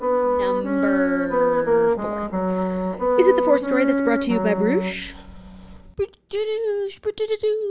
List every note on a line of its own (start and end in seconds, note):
0.00 0.63 B3
0.63 1.29 C#4
1.29 1.62 B3
1.65 1.96 A#3
1.96 2.29 G#3
2.31 2.97 F#3
2.98 3.60 B3
3.60 4.26 C#4
4.28 4.94 F#3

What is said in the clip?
number four? Is it the fourth story that's brought to you by Bruush?